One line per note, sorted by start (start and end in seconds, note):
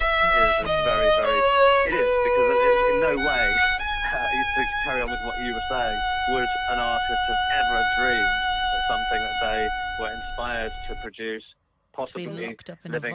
0.00 0.63 E5
0.65 1.24 D#5
1.24 1.87 C#5
1.90 3.16 B4
3.16 3.79 F#5
3.79 5.05 G#5
5.07 11.06 F#5